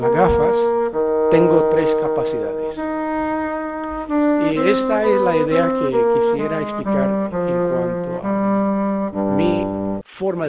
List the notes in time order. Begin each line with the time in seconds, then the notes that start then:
0.00 A#3
0.92 D#3
2.76 D#4
4.08 D4
4.55 C4
5.01 B3
5.50 C4
5.91 A#3
6.37 G#3
6.83 G3
7.31 F3
8.21 G3
9.11 G2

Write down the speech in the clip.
las gafas, tengo tres capacidades. Y esta es la idea que quisiera explicar en cuanto a mi forma